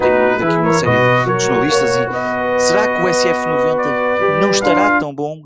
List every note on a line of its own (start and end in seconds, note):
0.00 0.39 B3
0.00 0.41 D#4
0.00 0.41 F#4
0.00 0.60 B4
0.39 0.81 E3
0.39 0.83 E4
0.39 0.64 G#4
0.63 0.83 A#4
0.63 0.84 C#5
0.83 1.24 B2
0.83 4.20 F#4
0.83 1.25 B4
0.83 1.26 D#5
1.24 1.66 F#3
1.24 1.68 A#4
1.24 2.11 C#5
1.68 2.08 A#3
1.68 2.07 C#5
2.07 4.18 B3
2.07 5.01 B4
2.07 3.77 D#5
3.77 4.61 D5
4.19 4.61 G3
4.19 4.62 G4
4.61 5.03 D4
4.61 5.03 F4
4.61 5.03 F5